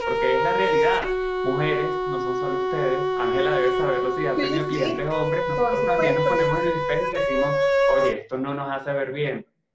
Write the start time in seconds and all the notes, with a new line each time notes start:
0.00 A#4
1.03 F#4
5.11 B4
7.15 C#5